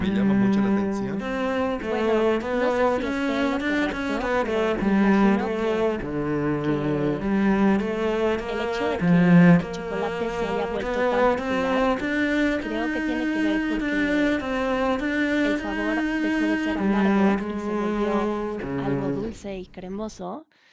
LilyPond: \new Staff \with { instrumentName = "cello" } { \time 4/4 \tempo 4 = 100 g2 c'4 a4 | b4 cis'4 d'8 cis'8 b8 a8 | g4 a4 d2 | g4 a4 ais4 f4 |
ais2 b4 c'4 | d'4 dis'2 d'4 | c'4 d'4 dis'2 | g4 gis2 cis4 | }